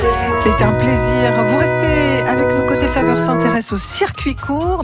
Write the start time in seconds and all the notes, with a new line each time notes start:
0.00 A#3 F#4 A#4 C#5
0.31 E4
0.57 B2 D#4 F#4 B4
2.36 B3
2.97 E3 E4 G#4
3.28 A#4 C#5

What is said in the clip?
C'était un plaisir. Vous restez avec nous côté saveur s'intéresse au circuit court.